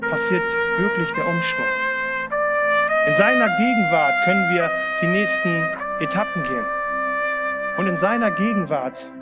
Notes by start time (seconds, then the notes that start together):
0.02 A#4
1.13 C5
2.31 D5
2.88 D#5
3.46 F5
4.59 D#5
5.79 D5